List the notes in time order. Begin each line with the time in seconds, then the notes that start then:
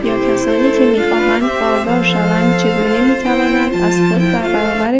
0.00 C3 E4 G4 C5
0.47 A3 A4
0.93 D4 F4 F5
1.17 B4
1.40 C4 G4 C5 E5
1.85 F3 A4 F5
2.83 F4
3.23 C4 E4 G5
3.70 F3 F4 A5
4.17 E4 G5
4.41 A3 F4 F5
4.63 A4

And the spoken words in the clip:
یا کسانی که می‌خواهند باردار شوند چگونه می توانند از خود در برابر